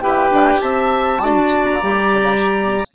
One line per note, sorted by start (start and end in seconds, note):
0.00 0.30 E4
0.00 1.19 G4
0.00 0.61 B4
0.00 0.60 G5
0.30 0.60 D4
0.60 1.22 C4
0.60 1.21 E5
0.60 1.65 A5
1.19 1.82 D4
1.19 1.79 F#4
1.19 2.85 D5
1.65 2.85 A#5
1.82 2.85 G3
1.82 2.85 G4